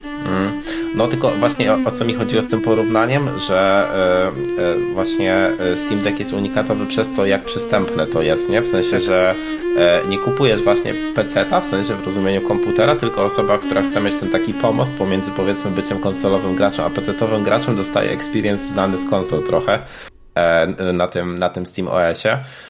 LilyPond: \new Staff \with { instrumentName = "viola" } { \time 4/4 \tempo 4 = 97 d'4 e'4 d'8 c'8 b4 | e'4 d'2 f'4 | e'4 d'4 c'2 | ais4 f'2 dis'8 f'8 |
g'4 f'8 dis'8 d'2 | f'4 g'4 cis'8 d'8 e'8 cis'8 | d'2 cis'4 d'4~ | d'2 cis'4 fis'4 | }